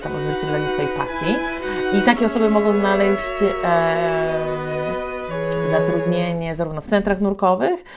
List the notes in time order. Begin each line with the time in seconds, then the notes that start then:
0.00 D#4 F#4 B4 F#5
1.07 E4 G#5
1.59 D#4 F#4 F#5
2.12 C#4 G#4 C#5 E5
2.65 B3
3.20 A#3 F#4
4.21 B3 B4 D#5
5.27 E3 G#4 C#5